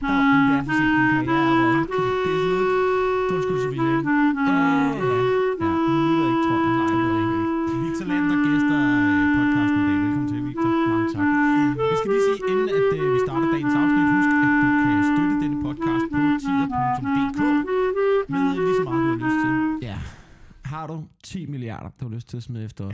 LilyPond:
\new Staff \with { instrumentName = "clarinet" } { \time 4/4 \tempo 4 = 97 cis'4 dis'4 e'4 fis'4~ | fis'2 e'8 d'8 cis'4 | fis'4 e'2.~ | e'4 d'2.~ |
d'4 e'4 d'4 a'8 g'8 | fis'8 g'8 fis'8 e'8 d'2~ | d'4. e'8 d'8 cis'8 b8 cis'8 | d'8 fis'8 g'8 cis'8 fis'8 e'8 dis'4 | }